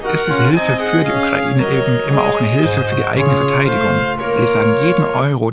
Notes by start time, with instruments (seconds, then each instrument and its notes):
0.00 double bass D#4, trombone F#4, clarinet A#4, violin F#5
0.27 double bass C#4, trombone F4
0.53 double bass C4, trombone D#4, clarinet D#5, violin G#5
0.78 trombone G#4, violin F#5
1.04 double bass C#4, violin F5
1.31 clarinet C#5
1.57 double bass F#3, trombone A#4, violin D#5
2.11 double bass G#3, trombone G#4
2.62 double bass G#2, clarinet C5
2.90 trombone F#4
3.15 double bass C#3, trombone F4, clarinet G#4, violin C#5
3.63 double bass A3, clarinet C5, violin F5
4.18 double bass A#3, clarinet A#4, violin C#5